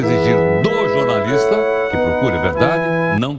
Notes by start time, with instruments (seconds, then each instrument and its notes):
0.00 tuba E3, trombone B3, horn G#4, trumpet E5
0.64 tuba G#3, trombone E4, horn B4
1.26 tuba A3, horn C#5, trumpet F#5
1.90 tuba B3, trombone D#4, horn B4
2.53 tuba E3, trombone E4, trumpet G#5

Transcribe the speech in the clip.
exigir do jornalista que procure a verdade, não